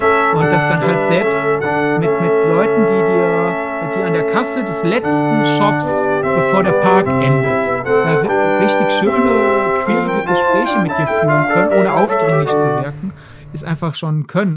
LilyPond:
<<
  \new Staff \with { instrumentName = "trumpet" } { \time 4/4 \tempo 4 = 149 e''4 fis''4 e''2 | fis''4 e''2.~ | e''1~ | e''8 fis''2 d''4 e''8~ |
e''8 d''4 e''2 fis''8~ | fis''8 g''2 e''4.~ | e''8 f''8 g''8 a''4 g''8 a''8 g''8 | f''4 e''8 f''16 g''16 e''4 d''4 | }
  \new Staff \with { instrumentName = "horn" } { \time 4/4 a'2 b'4 a'4~ | a'1~ | a'1~ | a'2~ a'8 g'4.~ |
g'2.~ g'8 a'8~ | a'8 b'2 g'4.~ | g'8 a'8 ais'8 c''4 d''8 e''4~ | e''8 d''4 cis''16 b'16 cis''4 a'4 | }
  \new Staff \with { instrumentName = "trombone" } { \time 4/4 cis'4 d'2 cis'4 | d'4 cis'2.~ | cis'1~ | cis'8 d'2. c'8~ |
c'8 b4 c'4 e'4 c'8~ | c'8 d'2 c'4.~ | c'4. f'4. e'4 | f'8 a'8 ais'8 e'8 a'8 g'8 fis'4 | }
  \new Staff \with { instrumentName = "tuba" } { \time 4/4 a4 d4 g4 a4 | d4 a2.~ | a1~ | a8 d2 b4 c'8~ |
c'8 g4 c4 c'8 b8 a8~ | a8 g2 c'8 ais8 c'8~ | c'8 f4 f'8 e'8 d'8 cis'8 a8 | d'4 g4 a4 d4 | }
>>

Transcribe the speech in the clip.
Und das dann halt selbst mit, mit Leuten, die dir, die an der Kasse des letzten Shops bevor der Park endet. Da richtig schöne, quirlige Gespräche mit dir führen können, ohne aufdringlich zu wirken, ist einfach schon können.